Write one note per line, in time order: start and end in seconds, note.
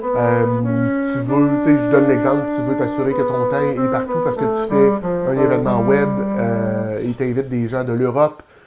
0.00 0.62 B3
0.62 1.25 C#4
1.26 3.09 D4
3.09 3.72 B3
3.76 4.06 C4
4.06 4.35 B3
4.35 4.66 A3
4.68 4.99 G3
5.01 5.32 F3
5.34 5.63 D3
5.63 6.88 G3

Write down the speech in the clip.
Euh, tu veux, tu sais, je donne l'exemple, tu veux t'assurer que ton temps est partout parce que tu fais un événement web euh, et tu invites des gens de l'Europe,